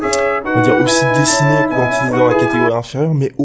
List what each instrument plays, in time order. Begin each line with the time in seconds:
0.00 tuba C#4, trombone G#4, horn C#5, trumpet E5
0.44 tuba D#4, trombone F#4, horn B4, trumpet F#5
0.85 trombone E4, tuba E4, trumpet G#5
1.07 tuba D#4
1.26 tuba C#4, horn C#5, trumpet A5
1.49 tuba D#4
1.69 tuba B3, horn D#5, trumpet G#5
1.89 tuba C#4, horn E5
2.08 tuba D#4, trombone F#4, horn B4, trumpet F#5
2.29 tuba E4, trombone G#4, trumpet G#5
2.52 trombone E4, horn G#4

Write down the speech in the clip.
on va dire aussi dessiné que quand ils étaient dans la catégorie inférieure, mais au